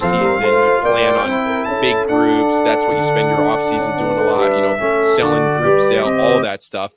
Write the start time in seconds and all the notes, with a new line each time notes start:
0.00 F3 C4 A4 F5
0.19 G3 A#4
0.39 A3 F4 C5
0.82 A#3 D5 G5
1.23 C4 E4 C5
1.46 A#4
1.63 C#4 A4 A5
2.08 D4 F#5
2.91 D3
3.34 D4
3.77 C#4
3.96 B3 B4
4.16 A3
4.35 G3 E5
4.78 A3 C#4 A4
5.20 D3 F#4 D5
5.61 G3 G4 B4
6.04 C4 C5 D#5